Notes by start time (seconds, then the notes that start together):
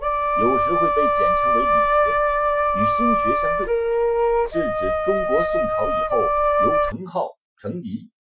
0.00 D5
3.66 A#4
4.51 D#5
6.09 D5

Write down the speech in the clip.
有时会被简称为理学，与心学相对，是指中国宋朝以后由程颢、程颐、